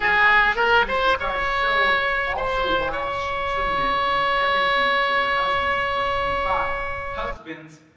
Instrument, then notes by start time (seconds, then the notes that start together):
oboe
0.00 G#4
0.55 A#4
0.88 C5
1.19 C#5
2.36 C5
2.92 C#5